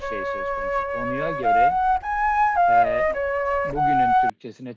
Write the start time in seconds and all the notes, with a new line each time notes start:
0.00 C#5
1.42 F5
1.69 F#5
2.02 G#5
2.56 F5
2.84 D#5
3.13 C#5
3.74 F#5